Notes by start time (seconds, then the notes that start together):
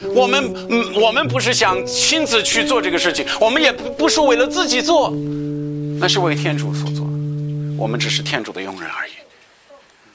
0.01 G3
0.42 F#3
1.24 B2
1.69 B3
2.09 C#4
2.53 D4
2.93 C#4
3.57 B3
3.79 C#4
3.98 A3
4.20 D4
5.03 D3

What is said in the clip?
我们嗯，我们不是想亲自去做这个事情，我们也不不是为了自己做，那是为天主所做。我们只是天主的佣人而已。”